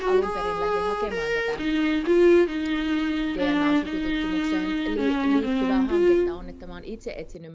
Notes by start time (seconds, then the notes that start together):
0.00 F#4
0.22 G#4
1.11 A#4
1.58 D#4
2.06 F4
2.47 D#4
3.38 D4
3.85 D#4
4.97 C#4
5.42 C4
5.90 F4